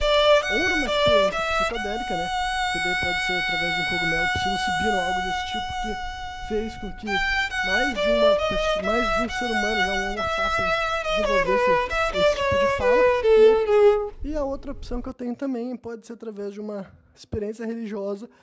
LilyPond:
\new Staff \with { instrumentName = "violin" } { \time 4/4 \tempo 4 = 136 d''4 fis''4 d''4 e''4 | fis''1~ | fis''1~ | fis''1 |
g''4 fis''4 d''4 dis''4 | e''4 fis''2 e''4~ | e''4 dis''8 cis''8 b'4 e''8 d''8 | cis''4 b'4 a'4 gis'4 | }